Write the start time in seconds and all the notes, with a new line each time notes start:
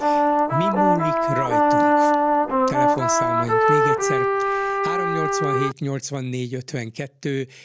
0.00 D4
0.49 E4
0.75 D4
0.98 E4
1.49 D4
2.50 C4
2.73 D4
2.98 E4
3.48 A4
3.98 G4